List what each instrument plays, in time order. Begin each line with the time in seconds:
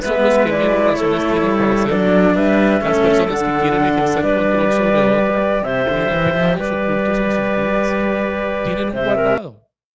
0.00 cello G#3 B3, clarinet B4, flute E5
0.47 cello E4, flute D5
0.94 cello A3, clarinet A4, flute C#5
1.42 cello G3
1.89 cello F#3 D4, flute D5
2.35 cello G3, clarinet B4, flute E5
2.80 cello A3 C#4, clarinet A4
3.30 cello D3 D4, flute F#5
4.22 cello G3, clarinet B4, flute D5
4.69 cello G4
5.62 cello C3, clarinet C5, flute E5
5.89 cello D3
6.11 cello E3
6.34 cello F3
6.57 cello G3, clarinet B4, flute D5
8.92 cello C3, clarinet C5, flute E5
9.16 clarinet A#4